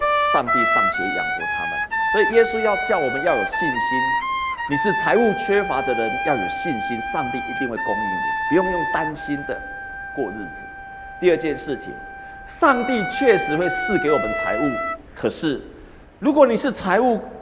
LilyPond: \new Staff \with { instrumentName = "trumpet" } { \time 4/4 \tempo 4 = 128 d''4 e''4 fis''4 gis''4 | a''4 fis''2 g''8 a''8 | ais''4 c'''8. ais''16 a''4 g''4~ | g''1~ |
g''8 a''2. g''8~ | g''1~ | g''2. fis''4 | g''4 fis''4 e''2 | }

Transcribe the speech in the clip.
上帝尚且养活他们，所以耶稣要叫我们要有信心。你是财务缺乏的人，要有信心，上帝一定会供应你，不用用担心的过日子。第二件事情，上帝确实会赐给我们财物，可是如果你是财务